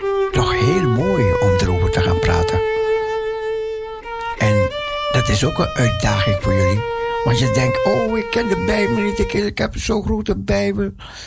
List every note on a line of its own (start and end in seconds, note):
0.00 0.33 G4
0.33 0.99 F#4
0.99 1.65 B4
1.65 4.01 A4
4.03 4.37 A#4
4.38 4.70 C5
4.70 5.37 D5
5.41 6.06 D#5
6.06 6.40 D5
6.42 6.75 C5
6.75 7.41 A#4
7.41 8.07 C5
8.07 9.42 A#4